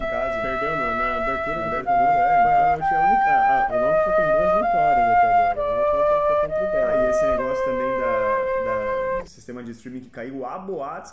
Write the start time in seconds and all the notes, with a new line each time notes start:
0.00 E5
1.85 F5
2.79 G5
3.70 D#5
4.62 F5
5.55 D5
6.48 D#5
7.38 C5